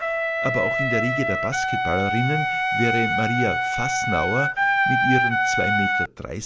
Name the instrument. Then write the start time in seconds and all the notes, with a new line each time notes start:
trumpet
0.00 E5
1.51 F#5
4.55 G5
5.30 F#5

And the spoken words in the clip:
Aber auch in der Riege der Basketballerinnen wäre Maria Fassnauer mit ihren 2,30 Meter